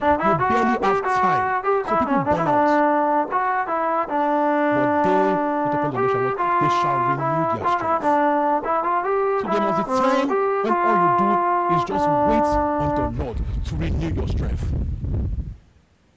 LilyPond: \new Staff \with { instrumentName = "trombone" } { \time 4/4 \tempo 4 = 146 d'8 e'8 fis'4 g'8 fis'4. | g'8 e'8 cis'8 d'16 e'16 d'2 | fis'4 e'4 d'2~ | d'2~ d'8 g'4 f'8~ |
f'4. e'4 f'8 e'8 d'8~ | d'4 e'8 f'8 g'4 e'4 | c'4 g'4 f'2~ | f'4 d'2. | }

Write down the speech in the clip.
You barely have time. So people burn out. But they, upon the Lord shall what? They shall renew their strength. So there must be time when all you do is just wait on the Lord to renew your strength.